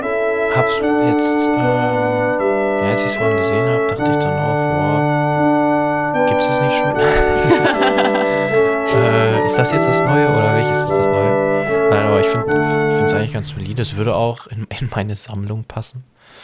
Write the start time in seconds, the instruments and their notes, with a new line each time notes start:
0.00 tuba C#4, trombone E4, horn A4, trumpet E5
0.79 trombone D4, tuba D4, trumpet F#5
1.61 tuba B3, horn B4
2.38 tuba G3, trumpet E5
3.18 tuba A3, trombone C#4, horn A4
3.96 tuba D3, trombone D4, trumpet F#5
5.36 tuba D4
6.13 tuba B3, horn B4, trumpet G5
6.93 tuba A3, horn F#4, trumpet F#5
7.73 tuba G3, horn B4, trumpet E5
8.49 tuba A3, trombone C#4, horn A4
8.90 tuba G3
9.28 tuba F#3, trombone D4, trumpet A#5
9.52 trumpet F#5
9.70 tuba E3, horn G4, trumpet E5
10.07 tuba D3, horn A4, trumpet F#5
10.49 horn F#4
10.87 tuba G3, horn B4, trumpet E5
11.66 tuba A3, trombone C#4, horn A4
12.45 tuba D3, trombone A3, trumpet F#5